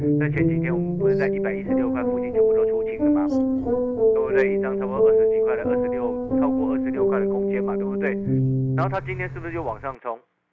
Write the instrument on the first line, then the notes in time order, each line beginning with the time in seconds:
tuba
0.00 D3
0.36 E3
0.68 F3
0.99 G3
1.68 C4
2.00 B3
2.33 A3
2.99 D4
3.29 C4
3.66 B3
3.97 A3
4.29 G3
4.96 A3
5.63 B3
6.30 C4
6.95 G3
8.26 C3